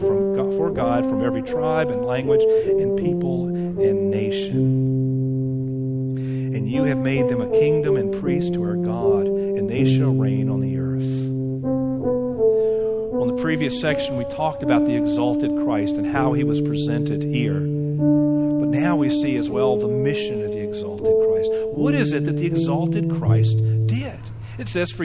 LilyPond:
\new Staff \with { instrumentName = "tuba" } { \time 4/4 \tempo 4 = 80 g4 c'4 b4 a8 g8 | f4 g4 c2~ | c4 c'8 b8 a8 g8 f4 | g4 c2~ c8 c'8 |
b8 a4 b4 cis'4 d'8~ | d'4. d2~ d8 | d'2 gis2 | a4 d4 e4 a,4 | }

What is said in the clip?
from for God from every tribe and language and people and nation. And you have made them a kingdom and priests to our God, and they shall reign on the earth. Well, in the previous section, we talked about the exalted Christ and how he was presented here. But now we see as well the mission of the exalted Christ. What is it that the exalted Christ did? It says, For